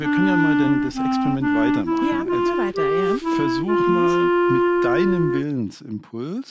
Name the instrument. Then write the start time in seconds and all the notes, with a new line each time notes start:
clarinet
0.00 D4
0.92 C4
1.38 D4
1.83 E4
2.25 F4
2.73 G4
3.21 E4
3.64 F4